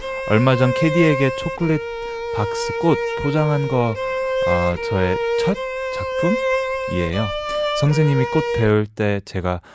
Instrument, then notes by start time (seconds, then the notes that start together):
violin
0.00 C5
1.59 A#4
3.94 C5
4.75 A#4
5.53 C5
7.12 D5
7.88 A#4